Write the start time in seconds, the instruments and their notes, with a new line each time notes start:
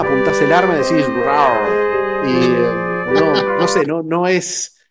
0.00 tuba G3, trombone G4, horn B4, trumpet D5
0.77 tuba C4, horn C5, trumpet D#5
1.17 tuba A#3
1.52 tuba G#3, trombone G#4
1.90 tuba G3
2.30 tuba F3, trumpet D5
3.06 tuba G3, trombone G4, horn B4
3.47 trombone F4